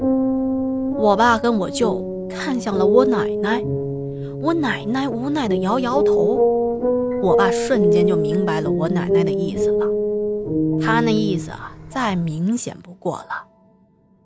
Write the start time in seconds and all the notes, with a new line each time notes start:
0.00 C4
0.91 C#4
1.80 F#3
2.72 G#3
3.63 C#3
5.45 F#3
5.93 G#3
6.34 A#3
6.81 B3
7.26 A#3
7.73 G#3
8.64 F3
9.07 G3
9.54 G#3
10.46 D#3